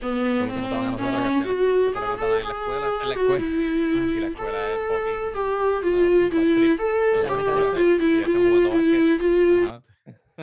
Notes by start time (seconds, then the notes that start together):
0.02 B3
0.48 C4
0.97 C#4
1.44 F#4
1.94 G#4
2.18 A4
2.43 G#4
3.15 F#4
3.37 E4
4.38 A4
5.34 G4
5.82 F4
6.31 E4
6.78 A4
7.28 G4
7.76 F4
7.99 E4
8.25 F4
8.71 E4
9.19 F4